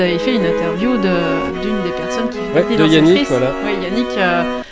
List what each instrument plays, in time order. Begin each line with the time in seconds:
0.00 cello G#3, viola D#4, violin G#4 B4
0.75 cello A#3, viola C#4, violin F#4 C#5
1.53 viola B3, cello B3, violin D#5
2.32 cello G#3, violin G#4 E5
3.10 cello A#3, viola C#4, violin F#4
3.85 cello B3, viola B3, violin D#5